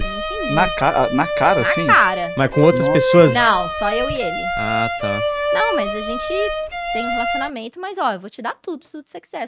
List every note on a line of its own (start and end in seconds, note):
0.00 0.81 D#5
0.81 2.48 D5
2.52 3.35 C5
3.35 4.18 D#5
4.19 5.00 F5
5.00 5.83 D5
5.83 6.67 D#5
6.71 7.50 F5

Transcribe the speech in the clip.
isso. Não entendi. Na, ca na cara, Na assim? cara. Mas com outras Nossa. pessoas. Não, só eu e ele. Ah, tá. Não, mas a gente tem um relacionamento, mas ó, eu vou te dar tudo, tudo que você quiser.